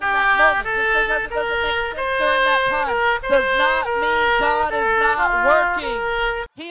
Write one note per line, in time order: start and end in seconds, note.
0.00 0.63 G4
0.63 1.28 A4
1.30 1.94 A#4
1.96 2.87 C5
2.87 3.19 A#4
3.23 3.84 C5
3.84 4.65 A#4
4.69 5.17 A4
5.17 5.81 F4
5.82 6.46 A#4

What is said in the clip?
in that moment, just because it doesn't make sense during that time, does not mean God is not working. He